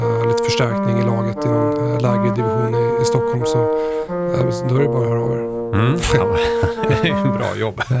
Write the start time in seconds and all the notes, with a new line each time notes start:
0.00 A#3
0.68 G3
1.34 D3
2.03 G3
2.37 A3
2.70 A#3
3.38 D#3
4.07 F3
4.73 A#2
6.07 A#3
6.75 A3
7.06 G3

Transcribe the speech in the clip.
lite förstärkning i laget i någon lägre division i, i Stockholm så då är det bara att höra av er. Mm. Ja, bra jobb.